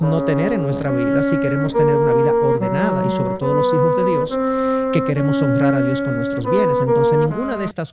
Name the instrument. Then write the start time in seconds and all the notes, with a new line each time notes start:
bassoon
0.00 C#3
0.83 C#4
1.73 A#3
2.59 F#3
3.40 B3
4.29 C4
5.14 C#4
6.44 B3
6.85 A#3
7.29 G#3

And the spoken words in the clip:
no tener en nuestra vida si queremos tener una vida ordenada y sobre todo los hijos de Dios que queremos honrar a Dios con nuestros bienes. Entonces ninguna de estas